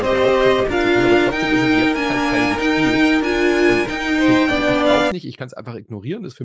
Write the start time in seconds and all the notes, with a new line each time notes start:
0.00 C4 G4 C5 D#5
0.68 D4 F4 A#4 F5
1.31 D#4 G5
1.94 A#3 D4 G#5
2.58 D#4 G5
3.21 D4 F4 G#5
3.87 D#4 G5
4.18 C5
4.47 B3 D4 D5
4.86 F5